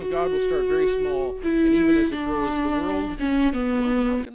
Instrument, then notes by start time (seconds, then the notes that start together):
viola
0.00 F#4
1.43 E4
2.11 D4
3.19 C#4
3.53 B3